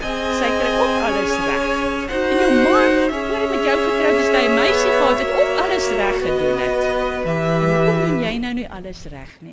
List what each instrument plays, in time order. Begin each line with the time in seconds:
0.00 cello C4, viola G#4, violin D#5 G#5
1.05 cello C#4, violin C#5
2.08 cello D#4, viola F#4, violin C5 F#5
3.08 cello C#4, viola G#4, violin C#5 E5
4.66 cello B3
5.17 cello A#3, viola F#4
6.20 cello B3, violin B4 D#5
7.25 cello E3, viola G4, violin E5